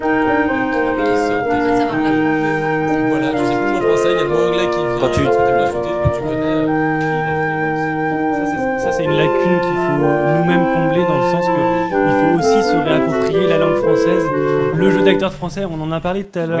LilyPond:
<<
  \new Staff \with { instrumentName = "flute" } { \time 4/4 \tempo 4 = 126 g''2 f''2 | g''2. f''4 | dis''4 d''4. dis''8 f''4 | d''4 dis''4 g''2~ |
g''2. a''4~ | a''4 g''2 a''4~ | a''4 g''4 f''4 e''4 | d''4 c''2 b'4 | }
  \new Staff \with { instrumentName = "horn" } { \time 4/4 ais'4 c''2 ais'4~ | ais'1 | c''4 ais'2 c''4 | ais'1~ |
ais'2 c''2~ | c''8 e''8 d''4 c''2~ | c''4 b'4 a'4 g'8 a'8 | b'2 a'4 g'4 | }
  \new Staff \with { instrumentName = "clarinet" } { \time 4/4 dis'2. d'4 | dis'2. f'4~ | f'1~ | f'4 dis'2.~ |
dis'2. f'4~ | f'2 e'4 f'4 | e'4 d'4 c'8 d'8 e'8 fis'8 | g'8 f'8 e'4 fis'4 d'4 | }
  \new Staff \with { instrumentName = "tuba" } { \time 4/4 dis'8 d'8 c'8 ais8 gis4 ais4 | dis2 dis'4 d'4 | a4 ais2 a4 | ais4 dis2.~ |
dis4 dis'8 d'8 c'8 ais8 gis8 g8 | f4 ais4 c'4 f4~ | f4 g4 a8 b8 c'4 | g4 a4 d4 g4 | }
>>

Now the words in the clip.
trucs en anglais qui, Ah oui, qui euh, sortent. de pas savoir coup, la et- fran- le mot français, Voilà, tu sais plus le mot français, il y a le mot anglais qui vient, Quand tu- parce que t'as mis ouais. le sous-titre que tu connais. euh, des noms de séries. Et ça, c'est- ça, c'est une lacune qu'il faut nous-mêmes combler dans le sens que Ah oui. il faut aussi se réapproprier la langue française. Le jeu d'acteur français, on en a parlé tout à l'heure.